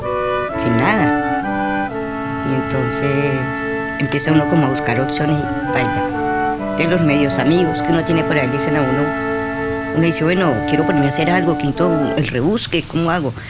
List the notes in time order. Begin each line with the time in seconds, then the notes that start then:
0.00 B3 F#4 B4 D5
0.48 C#4 E4 A4 E5
0.95 D4 F#5
1.20 C#4
1.41 G3 D4 B4 G5
1.87 A3 C#4 E5
1.93 A4
4.22 D4 F#5
4.69 D3
5.17 D4
5.41 C#4
5.61 B3 B4 G5
6.08 A3 F#4 F#5
6.57 G3 B4 E5
7.03 C#4 A4
7.29 F#3
7.50 E3 D4 F#5
7.75 D3
7.96 A3 C#4 E5
10.32 D4 F#5
11.72 A3 C#4 E5
11.98 G4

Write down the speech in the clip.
sin nada. Y entonces empieza uno como a buscar opciones y baila. De los medios amigos que uno tiene por ahí dicen a uno, uno dice, bueno, quiero ponerme a hacer algo, quinto, el rebusque, ¿cómo hago?